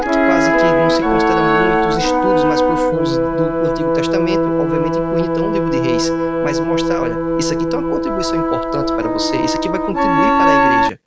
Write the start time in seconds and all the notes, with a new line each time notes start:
0.00 C#4 E4 G#4 E5
0.50 B3
1.00 A3 C#5 F#5
1.96 B3 D#4 B4
2.91 E3 E4 G#5
8.03 E4
9.00 D#4
9.93 C#4 C#5 A5